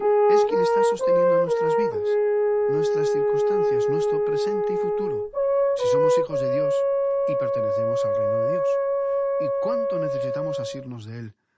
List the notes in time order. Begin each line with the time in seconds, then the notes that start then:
0.00 G#4
0.48 A#4
0.99 C5
1.47 A#4
1.91 G#4
5.33 C#5
5.78 B4
6.29 C#5